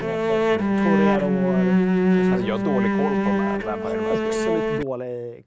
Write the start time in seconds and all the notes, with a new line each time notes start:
0.00 A3
0.59 G3
1.21 F#3
2.40 G3
3.61 A3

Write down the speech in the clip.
de heter, Toreador och så Alltså, jag har dålig koll på Vampire the Masquerade. Också lite dålig